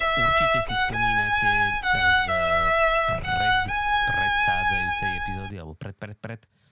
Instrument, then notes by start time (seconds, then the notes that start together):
violin
0.00 E5
0.68 F#5
0.93 G#5
1.82 F#5
2.28 E5
3.23 F#5
3.67 G#5